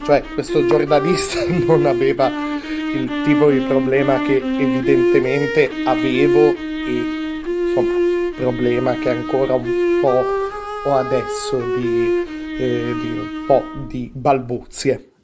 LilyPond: \new Staff \with { instrumentName = "viola" } { \time 4/4 \tempo 4 = 137 d'8 dis'8 f'4 g'4 f'4~ | f'4 d'4 dis'4 d'4 | c'4 d'4 c'4 f'4 | ais'4 dis'4 f'4 dis'4~ |
dis'4 f'2 dis'4~ | dis'2 f'4 g'4 | gis'2~ gis'8 fis'8 f'4 | dis'1 | }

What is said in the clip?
cioè questo giornalista non aveva il tipo di problema che evidentemente avevo e insomma il problema che ancora un po' ho adesso di, eh, di un po' di balbuzie,